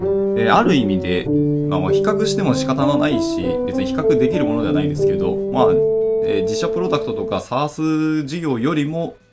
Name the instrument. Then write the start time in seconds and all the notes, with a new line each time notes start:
tuba
0.00 G3
0.63 F#3
1.25 D3
1.86 G3
2.47 C4
2.79 D4
3.11 E4
3.43 B3
3.72 C4
4.01 A3
4.32 D4
4.64 D3
4.97 G3
5.55 A3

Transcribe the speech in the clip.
えある意味で、まあ、比較しても仕方のないし、別に比較できるものではないですけど、まあ、え自社プロダクトとか SaaS 事業よりも